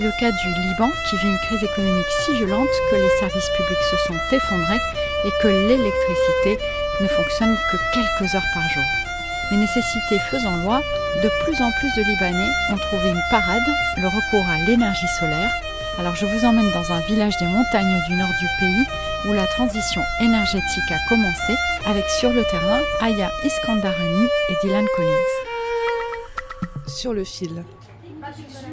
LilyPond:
\new Staff \with { instrumentName = "violin" } { \time 4/4 \tempo 4 = 73 f''4 e''4 d''4 c''4 | d''4 e''4 d''4 c''4 | d''4 e''4 g''4 f''4~ | f''4 d''4 g''4 f''8 dis''8 |
f''4 g''4 f''4 dis''4~ | dis''4 f''4 g''4 dis''4 | f''4 g''4 f''8 dis''8 d''4 | dis''4 d''4 c''4 ais'4 | }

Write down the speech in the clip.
le cas du Liban, qui vit une crise économique si violente que les services publics se sont effondrés et que l'électricité ne fonctionne que quelques heures par jour. Mais nécessité faisant loi, de plus en plus de Libanais ont trouvé une parade, le recours à l'énergie solaire, alors je vous emmène dans un village des montagnes du nord du pays où la transition énergétique a commencé avec sur le terrain Aya Iskandarani et Dylan Collins. Sur le fil.